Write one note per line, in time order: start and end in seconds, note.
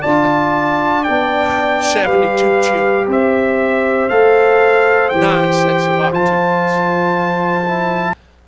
0.00 1.07 D4
0.00 1.05 F4
0.00 2.03 D5
0.00 1.03 A5
1.03 2.06 B3
1.03 2.07 D4
1.03 2.03 G5
2.03 3.07 G3
2.03 4.10 G4
2.03 3.05 B4
2.03 3.05 F5
3.07 4.09 C4
3.07 8.13 C5
3.07 4.08 E5
4.08 5.11 A3
4.08 5.11 A4
4.08 5.09 F5
5.09 6.12 E3
5.09 6.11 G4
5.09 6.10 G5
6.11 8.13 F3
6.11 7.63 F4
6.11 8.13 A5
7.64 8.13 E4